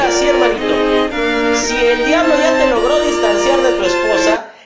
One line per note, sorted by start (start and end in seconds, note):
0.00 0.57 A#3
0.00 0.55 F4
0.00 0.55 A#4
0.00 0.57 D5
0.55 1.10 C4
0.55 1.09 D#4
0.55 1.10 G#4
0.55 1.10 D#5
1.10 1.63 A#3
1.10 1.65 D4
1.10 2.19 A#4
1.10 1.65 F5
1.63 2.72 D#4
1.63 2.20 D#4
1.63 2.21 G5
2.20 2.74 C4
2.20 2.74 C5
2.20 2.74 A5
2.74 3.86 A#3
2.74 4.11 F4
2.74 3.83 D5
2.74 3.82 A#5
3.82 4.36 F4
3.82 4.36 C5
3.82 4.36 A5
4.12 4.36 E4